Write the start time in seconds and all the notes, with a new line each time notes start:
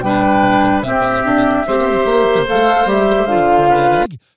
0.00 G3 D4 B4 G5
0.82 C4 G4 E5
1.24 D4
1.66 C4 G4 C5
2.05 A#3
2.46 A3 A4 F5
2.85 G3 G4
2.91 E5
3.25 D3 F4 F5
3.69 B4